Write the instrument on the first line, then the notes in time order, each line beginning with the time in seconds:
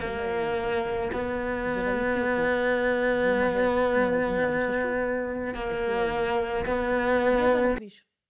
cello
0.00 A#3
1.12 B3
5.54 A#3
6.66 B3